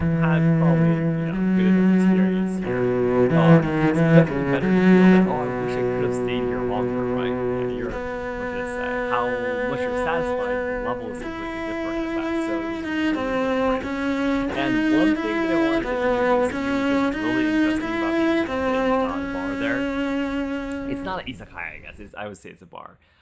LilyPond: \new Staff \with { instrumentName = "cello" } { \time 4/4 \tempo 4 = 91 e2 fis2 | b,4 e8 dis8 e8 cis8 fis4 | b,1 | b1~ |
b4 e'2~ e'8 dis'8 | c'4 cis'4 dis'4 e'4 | b4 cis'4 dis'4 e'4 | c'4 cis'2. | }